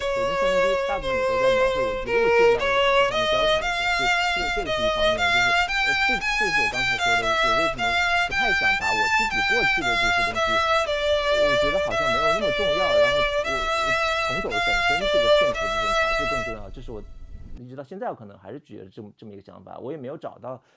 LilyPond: \new Staff \with { instrumentName = "violin" } { \time 4/4 \tempo 4 = 116 cis''2 c''2 | ais'4 cis''4 dis''4 f''4~ | f''4 dis''4 f''4 g''4 | gis''4 g''8 f''8 e''4 f''4 |
g''4 a''4 g''4 f''4 | e''4 d''2 e''4 | d''2 e''2 | f''4 d''4 e''2 | }